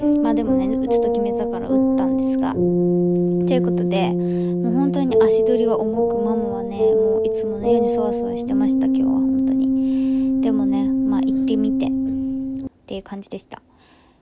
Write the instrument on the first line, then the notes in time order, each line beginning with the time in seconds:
tuba
0.00 D4
0.46 C4
0.86 A#3
1.68 C4
2.55 F3
5.09 A3
5.93 A#3
6.76 A3
7.62 A#3
8.46 C4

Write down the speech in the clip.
まあでもね打つと決めたから打ったんですが。ということでもう本当に足取りは重くマムはねもういつものようにそわそわしてました今日は本当に。でもねまあ行ってみてっていう感じでした。